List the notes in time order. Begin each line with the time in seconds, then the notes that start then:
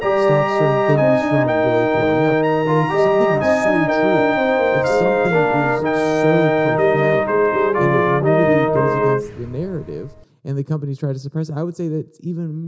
0.00 G3 G4 D5 A#5
0.48 D#5
0.96 C4 D#4 G#5
1.20 D4
1.45 D#4 A#4 G5
1.94 D#3
2.43 A#5
2.66 F4
2.89 G3 G4 D#5
3.37 C4 D#4 G#5
3.64 D4
3.87 D#4 A#4 G5
4.12 D4
4.35 C4 C5
4.57 A#3
4.83 G#3 F5
5.30 A#3 D4 A#4
5.79 D#3 D#4 G5
6.77 G3 D#5
7.27 G#3 G#4 C5
7.53 G3
7.73 F3 F4 D5
8.21 G3 D#4 A#4 D#5
8.46 D#3
8.75 G#3 C5
8.97 G#4